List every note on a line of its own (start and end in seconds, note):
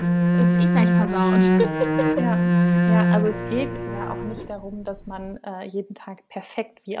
0.00 1.08 F3
1.08 1.62 F#3
1.62 2.16 D#3
2.16 3.25 F3
3.27 4.36 A#2